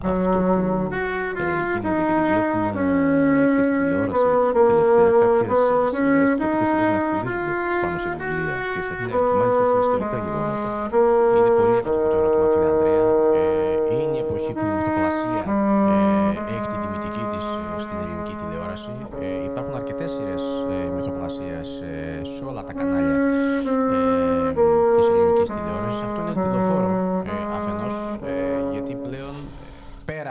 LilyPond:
\new Staff \with { instrumentName = "bassoon" } { \time 4/4 \tempo 4 = 66 fis4 fis'8 f'8 dis'4 cis'4~ | cis'8 b8 ais4 b8 cis'8 dis'4 | f'4 fis'4 b4 gis4 | ais4 dis2. |
dis'4 g4 gis2~ | gis4 cis2.~ | cis4 cis'4 c'4 ais4 | gis4 fis4 gis4 cis4 | }